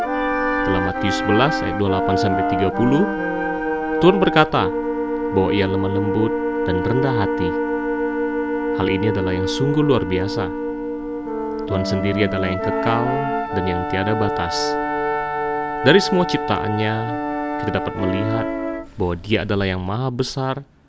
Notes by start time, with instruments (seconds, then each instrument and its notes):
0.00 bassoon B3, clarinet D4, oboe D5, flute G5
0.91 bassoon C4, clarinet D#4, oboe G4
1.82 bassoon A#3, clarinet D4, oboe A#4, flute F5
2.26 bassoon G#3
2.71 bassoon G3, clarinet D#4, flute G5
3.15 bassoon F3
3.62 bassoon D#3
4.50 bassoon A#3, clarinet D4, flute F5
11.24 bassoon A3
11.66 bassoon G3, flute E5
12.56 bassoon A3, clarinet C#4, oboe A4
13.02 flute F5
13.45 bassoon D3, clarinet D4, flute F#5
17.05 bassoon D4
17.93 bassoon C#4, clarinet E4, flute E5